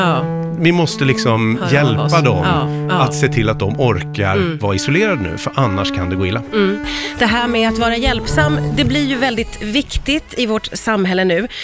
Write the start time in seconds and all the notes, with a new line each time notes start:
0.00 E3
0.88 A3
1.77 D3
4.69 D4
5.56 C#4
6.48 D4
7.36 A3
8.27 D3